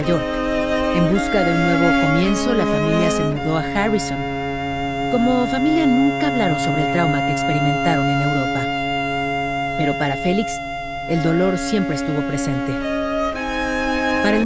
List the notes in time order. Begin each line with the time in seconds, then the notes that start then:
0.00 C4 D#4 G#4 D#5
1.12 C#4 F5
1.69 C#4
2.23 G#3 D#5
2.81 C4
3.35 C#3 C#4 F5
11.14 C#4
12.81 D#5
13.33 C4 D#4 G#5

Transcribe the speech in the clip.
York. En busca de un nuevo comienzo, la familia se mudó a Harrison. Como familia nunca hablaron sobre el trauma que experimentaron en Europa. Pero para Félix, el dolor siempre estuvo presente. Para el